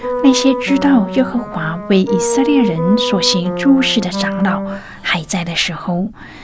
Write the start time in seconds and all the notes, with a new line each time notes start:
0.00 B3
0.65 F#3
1.34 G#3
2.05 A#3
2.74 B3
3.41 F3
4.11 G3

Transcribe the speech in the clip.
那些知道耶和华为以色列人所行诸事的长老还在的时候，